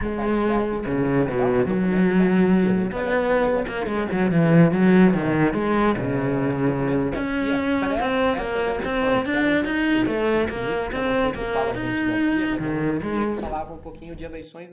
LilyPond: \new Staff \with { instrumentName = "cello" } { \time 4/4 \tempo 4 = 143 gis2 cis4 b,4 | fis2. b4~ | b8. ais8 gis8 fis8 e4 fis8.~ | fis16 dis4 gis4 cis4.~ cis16~ |
cis4 cis'2 c'4 | ais4 c'4 d'4 dis'4 | a4 ais4 c'4 ais4 | dis'2 dis4 gis4 | }